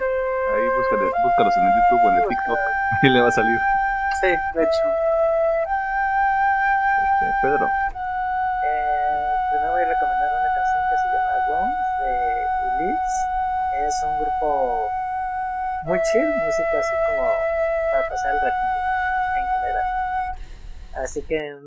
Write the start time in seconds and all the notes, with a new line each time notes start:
0.00 C5
1.12 F5
2.27 G5
4.54 E5
5.64 G5
7.92 F#5
15.84 E5
18.09 F#5